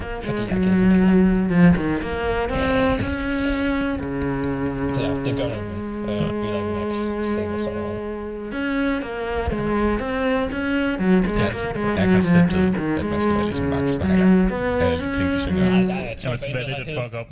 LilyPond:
\new Staff \with { instrumentName = "cello" } { \time 4/4 \tempo 4 = 120 ais8 gis8 fis2 f8 dis8 | ais4 c'4 cis'2 | cis2. gis4~ | gis1~ |
gis4 cis'4 ais4 gis4 | c'4 cis'4 fis8 gis8 ais8 gis8 | fis8 f8 fis8 dis8 gis4 cis4 | fis4 b4 cis'4 fis4 | }